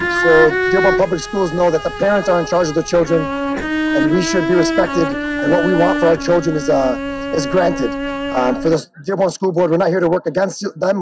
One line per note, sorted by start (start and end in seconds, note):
0.00 0.49 F4
0.49 0.99 F#4
0.99 3.04 G#4
3.05 3.56 C#4
3.61 4.09 D#4
4.09 4.86 E4
4.86 5.12 C#4
5.12 6.14 D4
6.15 8.71 C#4